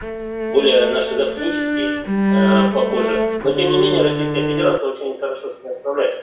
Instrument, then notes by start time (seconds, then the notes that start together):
cello
0.01 A3
1.36 D4
2.06 G3
2.71 A3
3.44 D3